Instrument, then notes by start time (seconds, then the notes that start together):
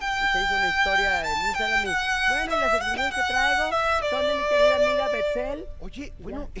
violin
0.00 G5
1.23 A5
1.54 G5
1.85 F#5
2.49 E5
2.81 F#5
2.97 G5
3.11 F#5
3.71 E5
4.01 D5